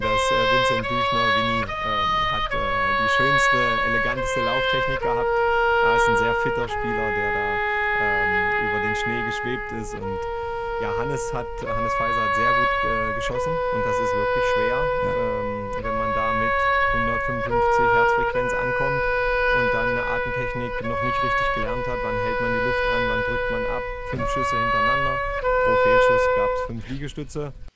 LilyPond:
\new Staff \with { instrumentName = "oboe" } { \time 4/4 \tempo 4 = 72 c''4 cis''4 dis''4 cis''4~ | cis''4 c''4 ais'2 | gis'1 | ais'2 cis''2 |
b'2. cis''4~ | cis''4 ais'4 b'2~ | b'4 cis''4 b'2~ | b'4 cis''4. b'4. | }